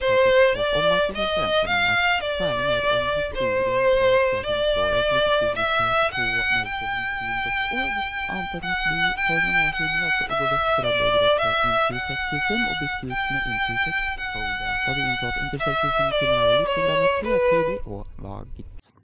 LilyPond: \new Staff \with { instrumentName = "violin" } { \time 4/4 \tempo 4 = 108 c''4 d''4 dis''4 f''4 | d''2 c''2 | d''2 e''4 fis''4 | g''2.~ g''8 fis''8~ |
fis''8 g''4 fis''4 e''4 d''8~ | d''8 e''4 fis''2 g''8~ | g''4. fis''2~ fis''8 | e''4 d''4 cis''4 b'4 | }